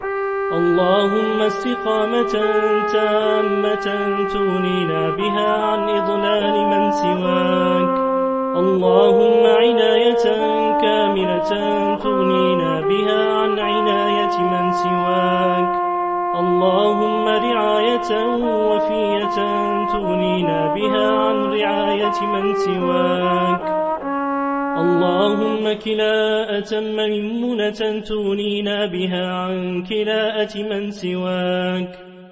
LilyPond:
\new Staff \with { instrumentName = "trombone" } { \time 4/4 \tempo 4 = 75 g'2. gis'4 | g'2~ g'8 f'8 e'4 | d'4 c'2 ais4~ | ais4 d'4 dis'8 d'8 c'4 |
g'4 f'2.~ | f'2. dis'4 | f'4 dis'8 d'8 c'4 d'8 f'8 | g'8 c'8 f'8 dis'8 cis'2 | }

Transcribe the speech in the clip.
اللهم استقامة تامة تغنينا بها عن إضلال من سواك. اللهم عناية كاملة تغنينا بها عن عناية من سواك. اللهم رعاية وفية تغنينا بها عن رعاية من سواك. اللهم كلاءة ميمونة تغنينا بها عن كلاءة من سواك.